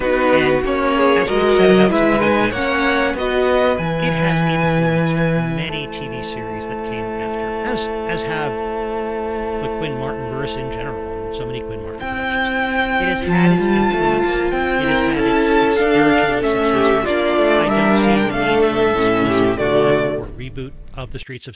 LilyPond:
<<
  \new Staff \with { instrumentName = "violin" } { \time 4/4 \tempo 4 = 95 b'4 cis''4 dis''4 e''8 gis''8 | fis''4 dis''4 gis''2~ | gis''4 a''2.~ | a''1~ |
a''2. g''4~ | g''4 a''2 g''4 | a''4 f''4 e''4 d''4 | e''8 f''16 g''16 f''8 e''4. d''4 | }
  \new Staff \with { instrumentName = "violin" } { \time 4/4 fis'4. gis'8 ais'4 b'4 | cis''4 b'2.~ | b'4 c''2.~ | c''1~ |
c''1~ | c''2.~ c''8 ais'8 | a'2~ a'8 g'8 f'4 | ais'4 a'4. g'8 fis'4 | }
  \new Staff \with { instrumentName = "viola" } { \time 4/4 dis'4 cis'4 fis'4 e'8 dis'8 | cis'4 fis'4 e'2~ | e'1~ | e'1~ |
e'1~ | e'4 f'2~ f'8 e'8~ | e'4 d'4 cis'4 d'4~ | d'2 cis'4 a4 | }
  \new Staff \with { instrumentName = "cello" } { \time 4/4 b4 ais4 gis8 fis8 gis4 | ais4 b4 e2~ | e4 a2.~ | a1~ |
a2. c'4~ | c'4 f8 g8 a8 ais8 c'4 | cis'4 d'4 a4 ais8 a8 | g4 a4 a,4 d4 | }
>>